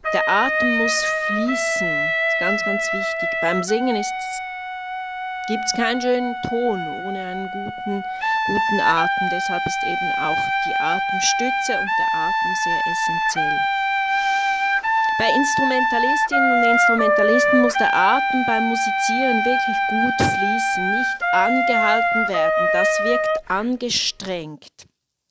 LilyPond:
\new Staff \with { instrumentName = "trumpet" } { \time 4/4 \tempo 4 = 82 dis''2 e''2~ | e''4 fis''2.~ | fis''2.~ fis''16 a''8.~ | a''16 g''2.~ g''8.~ |
g''16 a''2 g''4.~ g''16~ | g''16 a''2 f''4 d''8.~ | d''16 g''2.~ g''8.~ | g''4 f''4. dis''4. | }